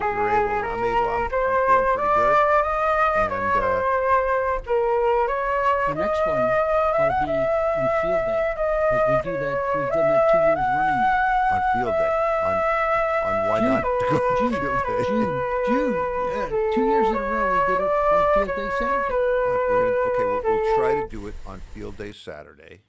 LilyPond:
\new Staff \with { instrumentName = "flute" } { \time 4/4 \tempo 4 = 91 gis'4 ais'4 c''4 d''4 | dis''4 cis''8 c''4. ais'4 | cis''4 dis''4. e''16 fis''16 e''4~ | e''4 dis''4 cis''4 e''4 |
fis''2 e''2~ | e''4 b'4 cis''8 b'4.~ | b'4 a'4 cis''4 d''4 | cis''4 b'2 a'4 | }